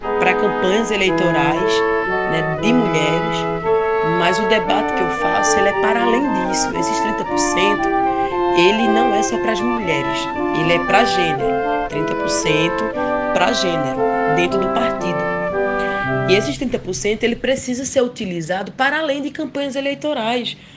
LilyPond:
<<
  \new Staff \with { instrumentName = "flute" } { \time 4/4 \tempo 4 = 116 gis'2 b'4 cis''4 | dis''4 e''2.~ | e''4 fis''4 g''4 ais''4 | a''8 g''8 a''4 ais''8 a''8 g''4 |
a''4 g''4 a''2~ | a''4 g''4 f''4 e''8 d''8 | c''4 d''4 e''4 f''4 | e''4 d''2 e''4 | }
  \new Staff \with { instrumentName = "oboe" } { \time 4/4 dis'2 gis'4 a'4~ | a'4 b'2 cis''4~ | cis''4 d''2. | c''8 ais'8 a'4 d''4. c''8~ |
c''2~ c''8 d''8 e''4 | d''2 c''4 b'4 | a'4 g'2 a'4 | e'4 a'4 g'2 | }
  \new Staff \with { instrumentName = "saxophone" } { \time 4/4 b2 e'2 | fis'4 gis'2 a'4~ | a'2 d'4 g'8 f'8 | dis'4 e'4 f'4 g'4 |
f'4 g'4 f'4 e'4 | f'4 g'4 c'8 d'8 e'4~ | e'4 d'4 c'2~ | c'2 b4 g4 | }
  \new Staff \with { instrumentName = "tuba" } { \time 4/4 gis2 e4 a4 | fis4 e2 a4~ | a4 d'8 c'8 ais8 a8 g4 | c'4 cis'4 d'4 e'4 |
f'4 e'4 f'4 cis'4 | d'8 c'8 b4 a4 gis4 | a4 b4 c'4 a4 | g4 f4 g4 c4 | }
>>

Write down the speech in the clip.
para campanhas eleitorais né, de mulheres, mas o debate que eu faço, ele é para além disso. Esses 30%, ele não é só para as mulheres, ele é para gênero. 30% para gênero, dentro do partido. E esses 30% ele precisa ser utilizado para além de campanhas eleitorais.